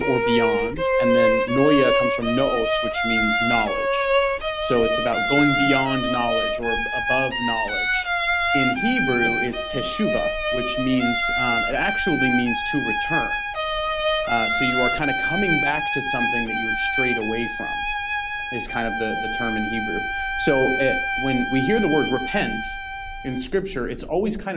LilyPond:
\new Staff \with { instrumentName = "violin" } { \time 4/4 \tempo 4 = 82 ais'4 c''4 cis''4 dis''4 | f''4 cis''4 dis''4 f''4 | dis''4 gis''4 ais''8 fis''8 f''4 | g''4 dis''2 f''4 |
g''4 gis''4. dis''4 f''8~ | f''8 g''4 gis''4 g''4 gis''8~ | gis''4. g''2~ g''8~ | g''1 | }